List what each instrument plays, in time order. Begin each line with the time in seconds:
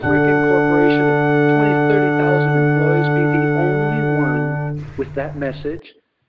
0.00 tuba D3, trombone D4, horn A4, trumpet F#5